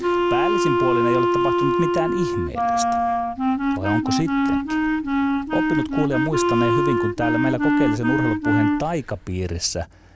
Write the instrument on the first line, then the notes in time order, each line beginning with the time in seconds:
clarinet
0.00 F4
2.53 A#3
3.36 C4
3.56 C#4
3.81 D#4
4.01 C4
4.23 C#4
4.64 D#4
5.02 C#4
5.46 D#4
5.86 C#4
6.08 D#4
6.30 F4
7.16 D#4
7.55 D4
7.99 D#4
8.39 D4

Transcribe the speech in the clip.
päällisin puolin ei ole tapahtunut mitään ihmeellistä. Vai onko sittenkin? Oppinut kuulija muistanee hyvin, kun täällä meillä kokeellisen urheilupuheen taikapiirissä